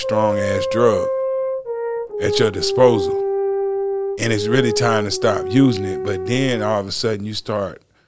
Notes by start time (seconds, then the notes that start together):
0.00 C5
1.65 A#4
2.10 G#4
2.51 G4
4.24 G#4
5.08 F#4